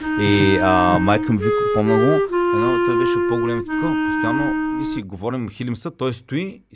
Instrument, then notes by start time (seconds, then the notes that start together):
clarinet
0.00 D#4
1.38 G#4
1.83 G4
2.29 F4
3.64 D#4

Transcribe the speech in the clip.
и а, майка ми вика, помня го, едно, той беше от по-големите така, постоянно ние си говорим, хилим се, той стои и